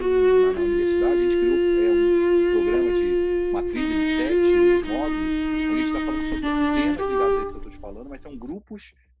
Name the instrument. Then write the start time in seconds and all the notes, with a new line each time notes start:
viola
0.00 F#4
0.56 F4
3.75 D#4
4.29 F4
4.83 D#4
6.42 D4
6.98 G4